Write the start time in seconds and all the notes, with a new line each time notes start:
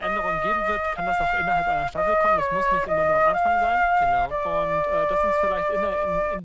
0.01 D#5
0.95 F5
1.94 D#5
2.38 C#5
2.87 D#5
3.33 F5
4.29 D5